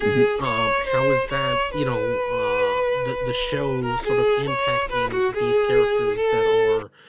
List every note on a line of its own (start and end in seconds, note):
0.00 0.40 G#4
0.44 0.85 C#5
0.85 1.27 C5
1.29 1.71 C#5
1.71 3.81 B4
3.81 4.03 A#4
4.04 4.46 G#4
4.46 4.88 C#5
4.89 5.10 B4
5.12 5.33 F#4
5.34 6.16 G#4
6.16 6.80 A4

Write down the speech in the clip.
Mhm. Um, how is that, you know, uh, the the show sort of impacting these characters that are